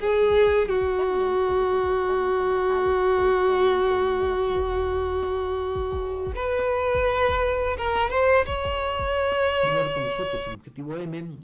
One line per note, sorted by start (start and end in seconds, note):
0.00 0.68 G#4
0.68 6.33 F#4
6.35 7.76 B4
7.77 8.10 A#4
8.10 8.45 C5
8.45 10.55 C#5